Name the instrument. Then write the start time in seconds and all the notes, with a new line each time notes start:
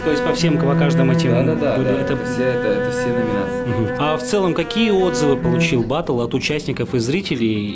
cello
0.00 B3
0.38 E3
1.57 B3
4.61 A#3
5.00 B3
5.40 E3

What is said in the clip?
Mm, то есть по всем, по каждым этим да, да, да, были. Да, это... Это, все, это, это все номинации. Uh-huh. А в целом какие отзывы получил батл от участников и зрителей?